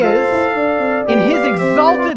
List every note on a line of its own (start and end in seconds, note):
0.00 0.28 F4
0.00 1.06 A4
0.00 0.52 C5
0.00 1.05 F5
0.31 0.53 E4
0.52 0.78 D4
0.52 1.57 D5
0.78 1.05 C4
1.06 1.60 B3
1.06 1.98 G4
1.06 1.33 G5
1.33 1.58 F5
1.58 2.10 C4
1.58 1.84 C5
1.58 1.85 E5
1.85 2.10 B4
1.85 2.10 D5
1.98 2.10 F4